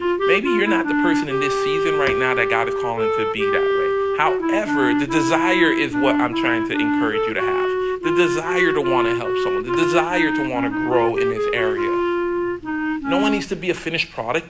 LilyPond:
\new Staff \with { instrumentName = "clarinet" } { \time 4/4 \tempo 4 = 143 f'8 g'8 f'8 e'8 d'4 g'4~ | g'2. a'4 | g'2 fis'8 e'8 d'4 | e'2 d'4 e'4 |
d'4 a'8 fis'4. f'4 | fis'4 f'4 fis'4 f'4 | dis'4 cis'8 dis'8 f'8 g'8 gis'8 fis'8 | f'2 dis'4 cis'4 | }